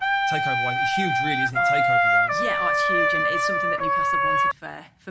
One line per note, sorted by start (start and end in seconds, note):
0.00 1.50 G5
1.54 2.28 F5
2.28 3.78 D5
3.78 4.51 C#5